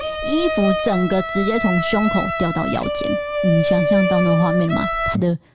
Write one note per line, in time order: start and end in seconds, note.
0.00 0.92 D#5
0.92 2.80 E5
2.83 4.68 D5
4.68 5.15 E5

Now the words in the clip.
衣服整个直接从胸口掉到腰间，你想象到那个画面了吗？他的